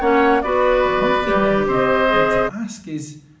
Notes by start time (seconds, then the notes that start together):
0.00 A#3 C#4 C#5 F#5
0.41 B3 F#4 B4 D5
1.24 G3 G4
1.67 C4 C5 D#5
2.08 G#4